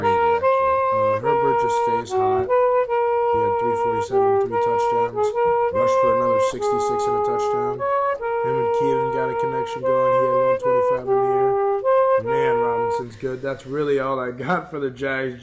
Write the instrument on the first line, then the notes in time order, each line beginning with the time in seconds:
saxophone
0.01 A#4
0.40 C5
1.22 A#4
2.06 F#4
2.46 B4
2.86 A#4
4.07 G4
4.49 A#4
5.12 G#4
5.31 A#4
5.72 C5
6.57 G#4
7.76 C#5
8.19 A#4
9.81 C5
10.59 B4
11.02 G4
11.82 C5
12.23 A#4